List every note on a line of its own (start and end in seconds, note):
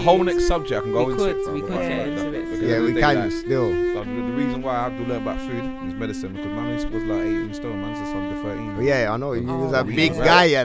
0.00 0.55 F4
0.55 1.70 G4
1.74 2.02 C4
2.04 2.32 D4
2.32 3.44 E4
3.44 4.01 F4
4.04 4.60 B3
4.60 6.33 C4
6.35 6.91 D4
6.91 7.48 E4
7.48 9.21 D4